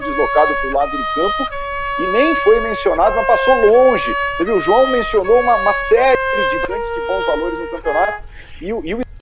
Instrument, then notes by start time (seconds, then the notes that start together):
oboe
0.00 C#5
0.79 D#5
1.51 C#5
3.02 C5
3.72 C#5
4.45 D#5
5.23 C#5
5.95 C5
6.69 A#4
7.84 G#4